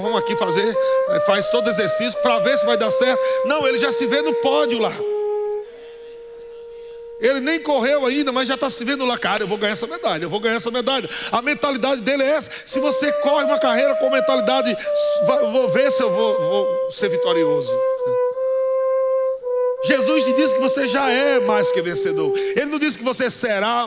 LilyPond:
\new Staff \with { instrumentName = "horn" } { \time 4/4 \tempo 4 = 85 ais'4 c''8 d''8 dis''4 d''4 | c''4 ais'2 gis'4 | ais'1~ | ais'1~ |
ais'2 c''8 d''8 dis''4~ | dis''4 d''4 c''2 | b'4 c''8 b'8 c''4. b'8 | c''4. b'16 a'16 b'4 g'4 | }